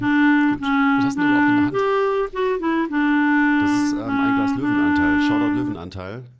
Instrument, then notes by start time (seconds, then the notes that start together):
clarinet
0.00 D4
0.58 C#4
1.14 D4
1.71 G4
2.32 F#4
2.59 E4
2.89 D4
4.03 C#4
4.59 D4